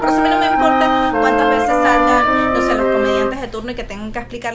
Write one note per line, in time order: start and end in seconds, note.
0.00 0.55 D#4
0.00 1.64 D#4
0.00 0.56 A#4
0.00 1.12 G5
0.55 1.10 C4
0.55 1.12 D#5
1.10 1.66 A3
1.10 1.68 C5
1.10 2.22 F5
1.64 2.22 B3
1.64 2.20 D4
1.64 2.77 D5
2.22 3.37 C4
2.22 2.50 D#4
2.22 3.33 D#5
2.52 2.77 F4
2.77 3.33 G4
2.77 3.33 C5